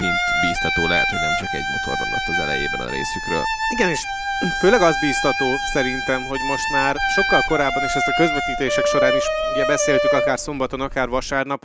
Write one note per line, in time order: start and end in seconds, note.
0.00 0.55 F5
0.55 1.12 G5
1.12 1.41 F5
1.43 2.87 G5
2.87 4.02 A5
4.02 6.33 G5
6.34 6.91 A5
6.95 7.49 G5
7.49 8.64 F5
8.66 9.23 D5
9.23 9.78 D#5
9.78 10.36 D5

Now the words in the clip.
mint bíztató lehet, hogy nem csak egy motor van ott az elejében a részükről. Igen, és főleg az bíztató szerintem, hogy most már sokkal korábban, és ezt a közvetítések során is ugye beszéltük akár szombaton, akár vasárnap,